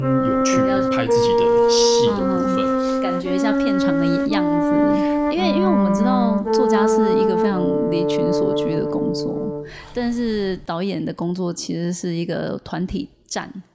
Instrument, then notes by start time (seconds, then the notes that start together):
bassoon
0.00 C4
1.06 A#3
2.16 C4
3.23 C#4
4.29 D4
5.36 G3
6.43 A3
7.50 D3